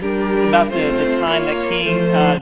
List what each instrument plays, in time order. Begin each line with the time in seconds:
0.00 cello G3, viola D4, violin G4 A#4
0.69 cello A3, viola C4, violin F4 C5
1.26 viola A#3, cello A#3, violin C#5
1.82 cello F3, viola A3, violin C5
2.10 violin D#4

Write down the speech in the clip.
about the, the time that King uh,